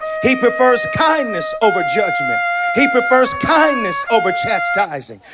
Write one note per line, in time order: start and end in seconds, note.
0.00 1.61 D#5
1.61 3.23 F5
3.24 4.05 C#5
4.07 4.85 F5